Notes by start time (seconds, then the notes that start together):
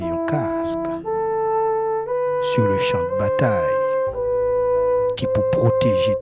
0.00 E4
1.03 A4
2.06 B4
3.08 C5
4.14 B4
5.20 C5